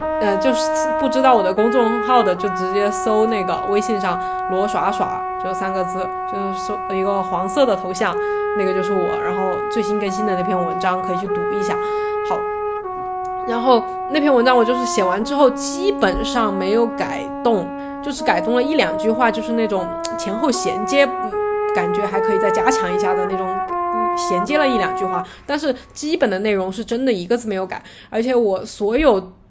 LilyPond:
\new Staff \with { instrumentName = "trombone" } { \time 4/4 \tempo 4 = 76 dis'2 gis'4 fis'4~ | fis'1~ | fis'2~ fis'16 gis'4.~ gis'16~ | gis'8. fis'4. gis'4.~ gis'16~ |
gis'16 fis'2 f'4 cis'8.~ | cis'2. dis'4~ | dis'4 e'4 fis'4 gis'4 | a'4 gis'8 fis'8 f'4 fis'4 | }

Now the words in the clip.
呃，就是不知道我的公众号的就直接搜那个微信上罗耍耍就三个字，就是搜一个黄色的头像。那个就是我，然后最新更新的那篇文章可以去读一下。好，然后那篇文章我就是写完之后基本上没有改动，就是改动了一两句话，就是那种前后衔接，嗯，感觉还可以再加强一下的那种，衔接了一两句话，但是基本的内容是真的一个字没有改，而且我所有